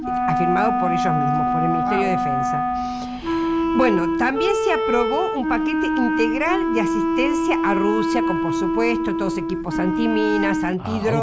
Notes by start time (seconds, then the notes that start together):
0.00 B3
3.22 E4
4.32 A4
5.39 D#4
6.44 E4
9.65 D#4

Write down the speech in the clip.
afirmado por ellos mismos, por el Ministerio de Defensa. Bueno, también se aprobó un paquete integral de asistencia a Rusia, con por supuesto todos equipos antiminas, A antidrones.